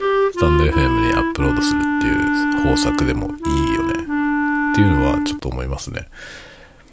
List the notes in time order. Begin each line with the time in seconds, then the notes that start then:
0.00 G4
0.34 F4
0.67 E4
1.35 D4
3.39 E4
4.04 D4